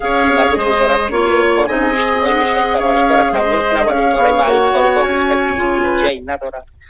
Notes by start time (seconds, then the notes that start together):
0.00 C#4 G#4 C#5 F5
0.53 G#3 C5 D#5
1.10 A#3 F4 C#5
1.65 C4 D#4 D#5 G#5
1.93 G#4
2.23 F#5
2.78 C#4 C#5 F5
3.31 G#3 C5 D#5
3.86 C#4 C#5 F5
4.16 B3
4.44 A#3 F#4 F#5
4.72 B3
5.00 C#4 G#5
5.55 C#3 F4
5.83 B4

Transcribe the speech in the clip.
که مربوط وزارت کار امور اجتماعی میشه. این پرورشگاه را تمویل کنه ولی اداره مالی طالبا گفته که هیچ بودجه ای نداره.